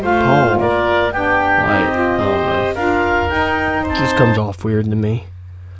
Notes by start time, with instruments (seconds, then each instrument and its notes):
0.00 double bass A3, saxophone F4, oboe C5, clarinet F5
0.58 double bass A#3, oboe A#4, clarinet D5
1.11 double bass B3, saxophone D4, oboe G4, clarinet G5
1.66 double bass C4, saxophone D#4, clarinet D#5
1.94 saxophone F4
2.19 saxophone G4, oboe C5
2.74 double bass D4, saxophone F4, oboe A#4, clarinet F5
3.27 saxophone D#4, double bass D#4, clarinet G5
3.82 double bass C4, oboe C5
3.89 clarinet A5